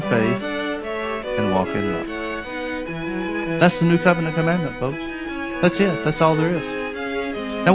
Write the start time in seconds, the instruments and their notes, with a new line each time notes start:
0.00 cello G3, viola G4, violin B4 D5
0.19 violin C#5 E5
0.39 cello D4, viola A4, violin D5 F#5
0.81 cello A3, violin C#5 E5
1.02 viola G4
1.22 cello B3, viola F#4, violin B4 D5
1.53 violin A4
1.61 cello C#4, viola E4, violin G#4 E5
1.83 cello B3
2.06 cello A3, violin C#5 F#5
2.44 cello B3, viola D#4, violin B4
2.85 cello E3, viola E4, violin G#5
3.07 cello F#3
3.26 cello G#3
3.46 cello E3
3.64 cello B3, viola D#4, violin F#5
4.90 cello E4, viola E4, violin G#5
5.09 cello D#4
5.28 cello C#4, violin C#5
5.52 cello B3
5.70 cello A3, violin F#5
6.11 cello B3, viola D#4, violin B4
6.31 violin A4
6.52 cello C4, violin G#4 G#5
6.93 cello C#4, viola C#4, violin F5
7.32 cello G#3, viola C4, violin D#5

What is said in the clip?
faith and walk in love. That's the new covenant commandment, folks. That's it. That's all there is. Now,